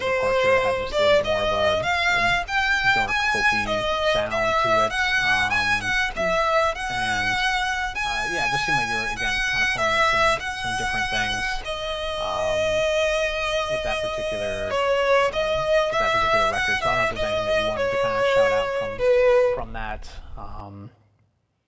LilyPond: \new Staff \with { instrumentName = "violin" } { \time 4/4 \tempo 4 = 98 c''4. d''8 dis''4 f''4 | g''4 gis''4 dis''4 e''4 | fis''4 gis''8 fis''8 e''4 fis''4~ | fis''4 gis''2 fis''4 |
e''4 fis''2 dis''4~ | dis''1 | cis''4 dis''4 e''4 fis''8 e''8 | dis''4 cis''2 b'4 | }